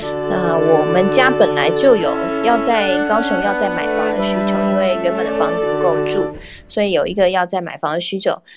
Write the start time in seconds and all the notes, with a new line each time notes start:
0.00 D3 F#4 A4 D5
2.00 C#4 E4 E5
2.72 D4 F#5
3.07 C#4
3.43 B3 B4
3.80 A3
4.15 G3 E5
4.88 A3 C#4 A4
5.24 D5
5.60 D3 F#4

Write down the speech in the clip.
那我们家本来就有要在高雄要再买房的需求，因为原本的房子不够住，所以有一个要再买房的需求。